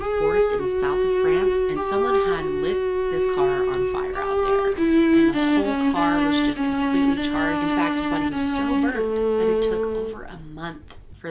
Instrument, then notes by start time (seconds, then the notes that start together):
viola
0.00 G#4
0.59 F#4
1.76 G4
2.38 F#4
4.13 G4
4.77 E4
5.33 D4
5.64 C#4
5.95 D4
6.56 C#4
7.15 D4
8.32 C#4
8.94 A3